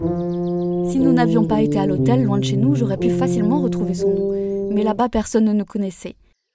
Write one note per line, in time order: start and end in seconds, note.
0.00 0.97 F3
1.00 1.48 E3
1.48 1.96 D3
1.96 2.96 C3
2.98 3.98 F3
3.98 4.98 G3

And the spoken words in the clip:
Si nous n'avions pas été à l'hôtel loin de chez nous, j'aurais pu facilement retrouver son nom. Mais là-bas, personne ne nous connaissait.